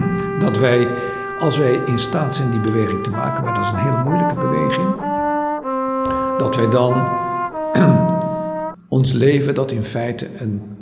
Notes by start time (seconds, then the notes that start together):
0.00 G4
3.12 E4
3.45 F4
3.73 E4
4.09 D4
4.35 C4
5.01 D4
5.61 C4
6.89 F4
7.51 D#4